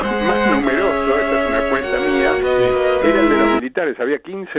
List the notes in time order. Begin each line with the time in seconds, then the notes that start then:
0.00 G#3 G#4 C5 F#5
0.60 C#4 C#5 E5
1.81 A#3 F#4 F#5
2.42 B3 B4 D#5
2.71 A#3
3.02 G#3 E4 E5
3.30 A#4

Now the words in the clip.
más numeroso, esta es una cuenta mía, sí era el de los militares, había 15